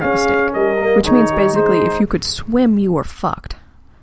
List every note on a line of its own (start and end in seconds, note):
0.00 0.76 C#4
0.00 0.54 C#4
0.00 0.52 G#4
0.00 0.51 F5
0.52 1.03 G3
0.52 1.03 A#4
0.52 1.04 D#5
0.78 1.03 A#3
1.03 1.53 D#3
1.03 2.06 D#4
1.03 1.29 G#4
1.03 1.54 C#5
1.31 1.56 G4
1.53 2.04 G#3
1.53 2.07 G#4
1.53 2.05 C5